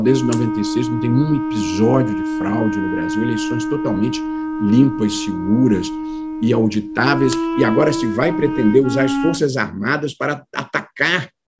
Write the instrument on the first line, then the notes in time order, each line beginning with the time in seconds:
clarinet
0.00 D#4
7.01 E4
8.24 D#4
8.79 C#4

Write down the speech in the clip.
Desde 96 não tem um episódio de fraude no Brasil, eleições totalmente limpas, seguras e auditáveis, e agora se vai pretender usar as Forças Armadas para atacar